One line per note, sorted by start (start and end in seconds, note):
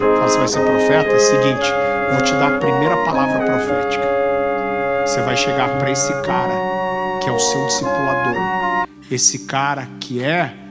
0.00 0.52 G#3
0.00 0.51 C4
0.00 0.53 D#4
0.00 0.50 G#4
0.52 1.03 C4
0.52 1.04 D#4
0.52 1.05 G#4
0.52 1.57 D#5
1.03 1.56 G#3
1.03 2.61 G#4
1.03 1.53 C5
1.53 2.08 C#4
1.53 3.10 C#5
1.60 2.60 F5
2.09 2.59 C4
2.59 3.11 A#3
2.59 2.84 F#4
2.59 3.12 A#5
2.84 3.09 F4
3.09 3.63 C4
3.09 3.35 D#4
3.09 3.66 D#5
3.09 3.40 G#5
3.40 6.26 G#4
3.40 3.66 F#5
3.66 5.72 C#4
3.66 8.85 C#5
3.66 6.25 F5
5.72 6.24 C#3
6.25 7.29 F#3
6.25 7.81 F#4
6.25 7.82 A#5
7.29 7.81 A#3
7.81 8.34 C#4
7.81 8.34 F4
7.81 8.33 G#5
8.33 8.85 F#3
8.33 8.60 F#4
8.33 8.85 A#5
8.60 8.85 F4